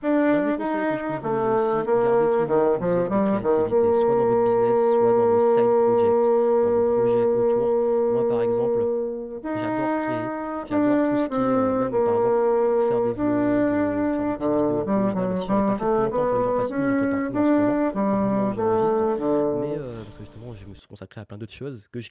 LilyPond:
\new Staff \with { instrumentName = "bassoon" } { \time 4/4 \tempo 4 = 97 d'4 dis'4 a4 ais4 | dis8 f8 g8 dis8 ais2~ | ais1~ | ais2.~ ais16 dis'8.~ |
dis'4~ dis'16 d'4 c'4 ais8.~ | ais4~ ais16 d'2 d8. | g8 fis8 g8 a8 b4 cis'4 | d'4 g4 a4 d4 | }